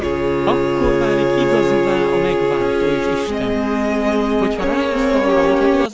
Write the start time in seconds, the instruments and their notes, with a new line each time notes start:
0.00 cello C#3, viola F4, violin G#4 C#5
2.60 cello C#4
3.26 cello G#3, viola C4, violin D#5
4.53 cello A#3, violin C#5
4.61 viola C#4
4.92 viola C4
5.22 viola C#4, violin G4